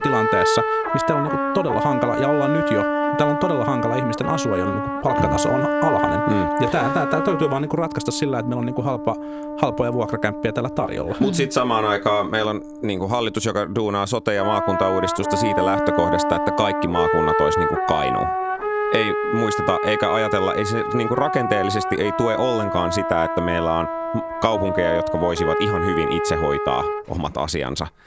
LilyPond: \new Staff \with { instrumentName = "trombone" } { \time 4/4 \tempo 4 = 71 a'4 e'8 cis'8 d'2~ | d'4 cis'4 d'2 | cis'4 d'2.~ | d'1~ |
d'4 e'4 d'2 | a'4 fis'4 gis'2~ | gis'4 fis'4 e'2~ | e'4 dis'4 gis'2 | }